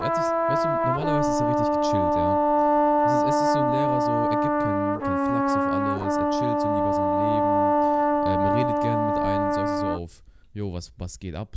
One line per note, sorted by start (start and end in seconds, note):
0.00 1.00 E4
1.00 5.00 D4
5.00 6.00 C#4
6.03 9.99 D4